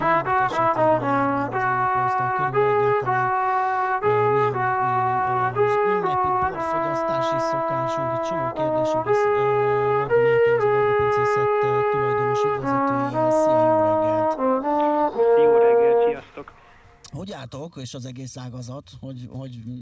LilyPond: \new Staff \with { instrumentName = "trombone" } { \time 4/4 \tempo 4 = 119 e'8 fis'8 e'8 dis'8 cis'4 fis'4~ | fis'4 gis'4 fis'2 | gis'4 fis'2 gis'4 | fis'4 e'2.~ |
e'4 dis'4 gis'2 | ais'4 gis'2.~ | gis'4 cis'4 dis'2~ | dis'8 c'8 d'4 ais2 | }